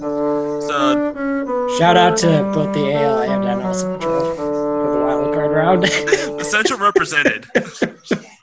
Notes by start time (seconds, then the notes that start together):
0.00 D3
0.77 D4
1.13 C#4
1.45 B3
1.84 A3
2.19 G3
2.92 A3
3.25 G3
3.62 F#3
3.98 E3
4.36 D3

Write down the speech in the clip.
so Shout out to both the AL and NL Central for the wild card round. the Central represented.